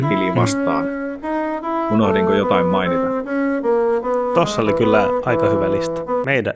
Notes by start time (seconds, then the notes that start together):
0.01 E4
0.37 C#4
1.22 D#4
1.62 E4
2.00 A3
2.40 B3
2.84 C4
3.24 C#4
3.62 A#3
4.01 B3
4.42 G#3
4.63 E3
4.80 B3
5.26 E3
6.05 B3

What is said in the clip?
mm-hmm. tili vastaan. Unohdinko jotain mainita? Tossa oli kyllä aika hyvä lista. Meidän